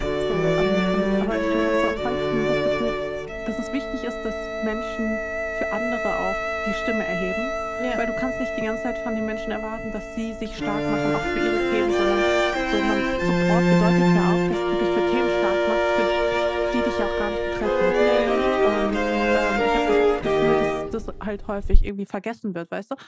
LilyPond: <<
  \new Staff \with { instrumentName = "violin" } { \time 4/4 \tempo 4 = 92 d''2 cis''4 d''4~ | d''4 e''2.~ | e''1~ | e''1~ |
e''16 f''2 g''4.~ g''16~ | g''16 a''2 d''4.~ d''16~ | d''2. c''8 d''8 | dis''4 f''2 dis''4 | }
  \new Staff \with { instrumentName = "violin" } { \time 4/4 a'1~ | a'1~ | a'1~ | a'1~ |
a'2~ a'16 d''4 c''8.~ | c''2~ c''16 ais'4.~ ais'16~ | ais'2. gis'4 | g'4 c''4 ais'8 gis'8 g'4 | }
  \new Staff \with { instrumentName = "viola" } { \time 4/4 fis'2 e'4 fis'4~ | fis'4 cis'2.~ | cis'1~ | cis'1~ |
cis'16 d'4 f'2 e'8.~ | e'16 f'2.~ f'8.~ | f'1 | dis'2 d'4 ais4 | }
  \new Staff \with { instrumentName = "cello" } { \time 4/4 d8 e8 fis8 g8 a4 d4~ | d4 a2.~ | a1~ | a1~ |
a16 d4 d'8 c'8 ais4 c'8.~ | c'16 f2 ais4.~ ais16~ | ais2. b4 | c'8 ais8 gis4 ais4 dis4 | }
>>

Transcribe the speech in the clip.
so an, an aber ich habe auch so häufig das Gefühl, dass es wichtig ist, dass Menschen für andere auch die Stimme erheben. Ja. Weil du kannst nicht die ganze Zeit von den Menschen erwarten, dass sie sich stark machen, auch für ihre Themen, sondern so man Support bedeutet ja auch, dass du dich für Themen stark machst, für die dich ja auch gar nicht betreffen. Ja, ja. Und ähm, ich habe das Gefühl, dass das halt häufig irgendwie vergessen wird, weißt du?